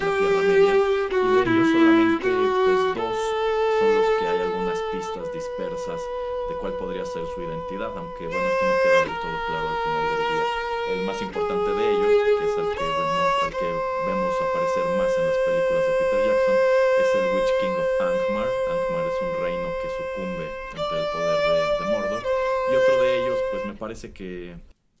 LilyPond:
\new Staff \with { instrumentName = "violin" } { \time 4/4 \tempo 4 = 81 g'4. fis'8 e'4 fis'4 | a'2. b'4~ | b'2.~ b'16 c''8.~ | c''16 ais'2. gis'8.~ |
gis'4~ gis'16 cis''4 c''4.~ c''16~ | c''1~ | c''1 | d''2 c''2 | }